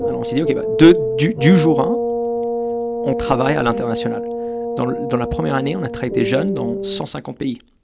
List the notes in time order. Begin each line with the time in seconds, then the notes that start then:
0.00 A#3
0.42 A3
1.37 A#3
6.10 G3